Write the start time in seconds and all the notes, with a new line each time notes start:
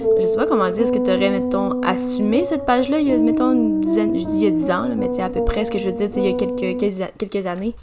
0.00 A3
0.77 B3
2.29 C#4
3.08 D#4
3.85 E4
4.24 D#4
4.60 C#4
4.97 B3
5.34 A#3
6.14 B3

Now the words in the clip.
je sais pas comment dire, est-ce que tu aurais, mettons, assumé cette page-là il y a, mettons, une dizaine, je dis il y a 10 ans, mais tu sais, à peu près, ce que je veux dire, il y a quelques, quelques, années?